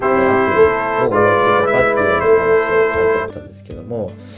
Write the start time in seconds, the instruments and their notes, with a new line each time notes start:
0.00 tuba C4, trombone E4, horn G4, trumpet C5
0.54 tuba A3, horn A4
1.10 tuba G#3, trombone F4, horn B4, trumpet D5
1.63 trombone E4, trumpet E5
1.96 trumpet D5
2.20 tuba A3, horn A4, trumpet C5